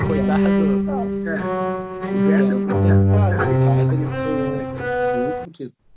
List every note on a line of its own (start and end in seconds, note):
0.02 1.38 G3
1.39 2.06 F#3
2.06 2.71 G3
2.71 3.39 G2
3.42 4.09 C3
4.09 4.78 C4
4.79 5.45 B3